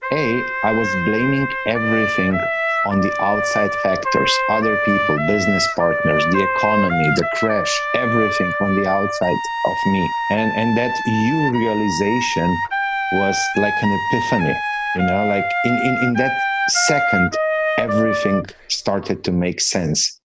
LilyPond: \new Staff \with { instrumentName = "trumpet" } { \time 4/4 \tempo 4 = 104 c''2. d''4 | e''4 d''2 c''4 | d''4 e''4 d''4 c''4 | f''8 e''8 d''2. |
ais''2 a''2 | ais''2 g''4. gis''8 | ais''4 gis''4 f''2 | g''4 f''4 dis''4 d''4 | }